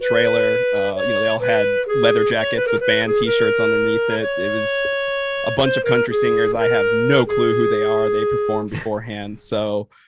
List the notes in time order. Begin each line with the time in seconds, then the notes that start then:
0.00 B4
0.95 C#5
1.40 B4
1.86 G#4
2.34 C#5
2.56 B4
2.67 A#4
2.80 B4
3.05 G#4
3.25 A#4
4.20 C#5
5.62 C5
5.84 A#4
6.09 G#4
6.56 A#4
7.26 G#4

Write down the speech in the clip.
trailer. Uh, you know they all had leather jackets with band T-shirts underneath it. It was a bunch of country singers. I have no clue who they are. They performed beforehand, so